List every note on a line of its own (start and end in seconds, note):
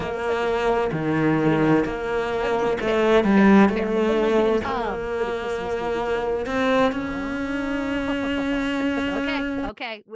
0.00 0.90 A#3
0.91 1.84 D#3
1.85 2.77 A#3
2.81 3.23 A3
3.23 3.69 G3
3.69 4.61 A3
4.64 6.46 A#3
6.46 6.92 C4
6.92 9.69 C#4